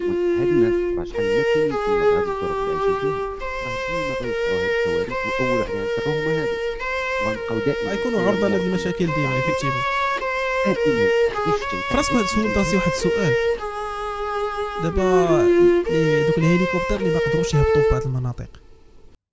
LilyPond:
\new Staff \with { instrumentName = "viola" } { \time 4/4 \tempo 4 = 106 f'2 ais'4 gis'4 | g'2 c''4. ais'8~ | ais'4 c''4 ais'2 | c''4 ais'2. |
c''4 cis''4 c''4 ais'4 | gis'8 cis''4. c''4 ais'4 | gis'2~ gis'8 fis'8 f'4 | ais'4 c''4 ais'4 a'4 | }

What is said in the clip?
المهم هاد الناس راه شحال ما كاينين تما بهاد الظروف اللي عايشين فيها راه ديما غيوقعوا هاد الكوارث وأول واحد غيضروا هما هادوك. وغنبقاو دائما غيكونوا عرضة لهاد المشاكل ديما افيكتيفمون دائما. تحقيق الشيء فراسكو سولت راسي واحد السؤال. دابا لي دوك الهليكوبتر اللي ما قدروش يهبطوا في بعض المناطق.